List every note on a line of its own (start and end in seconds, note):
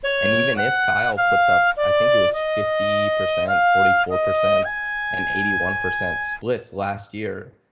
0.03 0.56 C#5
0.56 1.14 F#5
1.16 1.74 F5
1.76 2.32 D5
2.32 3.47 D#5
3.47 4.05 F5
4.09 4.64 D#5
4.64 6.38 G#5